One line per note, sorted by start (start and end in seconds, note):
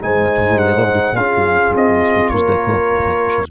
0.00 1.16 G#3
0.00 1.15 D#4
0.00 1.17 C5
0.00 0.58 G#5
0.58 1.15 F#5
1.15 1.74 C#4
1.15 3.45 F4
1.15 2.31 G#4
1.15 1.73 F5
1.74 2.31 C4
1.74 2.29 D#5
2.29 3.45 A#3
2.29 3.45 A#4
2.29 3.45 C#5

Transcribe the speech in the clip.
on a toujours l'erreur de croire qu'il faut qu'on soit tous d'accord pour faire quelque chose.